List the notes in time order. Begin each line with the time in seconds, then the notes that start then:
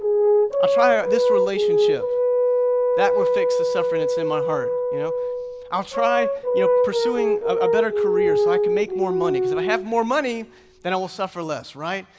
0.00 G#4
0.50 C#5
1.01 B4
1.53 G#4
1.99 B4
5.91 C#5
6.43 B4
6.91 A#4
7.15 G#4
7.41 A#4
7.88 G#4
8.87 F#4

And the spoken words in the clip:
I'll try this relationship. That will fix the suffering that's in my heart, you know. I'll try, you know, pursuing a, a better career so I can make more money. Because if I have more money, then I will suffer less, right?